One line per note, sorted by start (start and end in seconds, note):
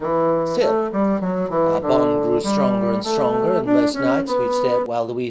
0.00 0.60 E3
0.60 0.90 A3
0.92 1.20 G3
1.20 1.49 F#3
1.49 1.79 E3
1.81 2.42 D3
2.43 3.03 G3
3.03 3.64 A3
3.64 3.93 D4
3.93 4.23 C#4
4.26 4.86 B3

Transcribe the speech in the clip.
Still, our bond grew stronger and stronger, and most nights we'd stay up while the wee